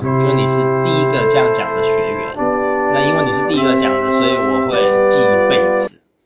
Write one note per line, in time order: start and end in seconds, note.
0.00 1.18 C3
0.00 2.34 E4
0.00 1.17 G4
0.00 2.37 C5
1.17 2.35 A3
1.17 2.35 A4
2.34 3.53 B3
2.34 3.52 D4
2.34 5.30 G4
2.34 3.55 D5
3.53 4.70 C4
3.53 4.72 E5
4.70 5.87 G3
4.70 5.87 B3
4.70 5.87 D5
5.30 5.87 F4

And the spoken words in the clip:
因为你是第一个这样讲的学员。那因为你是第一个讲的，所以我会记一辈子，